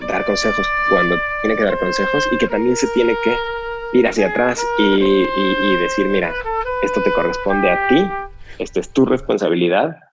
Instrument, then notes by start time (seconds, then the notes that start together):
oboe
0.00 D5
1.67 C5
2.49 A#4
4.16 G#4
4.56 A#4
5.00 C5
6.22 B4
6.44 A4
6.64 B4
7.48 G4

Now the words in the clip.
dar consejos cuando tiene que dar consejos y que también se tiene que ir hacia atrás y, y decir, mira, esto te corresponde a ti, esta es tu responsabilidad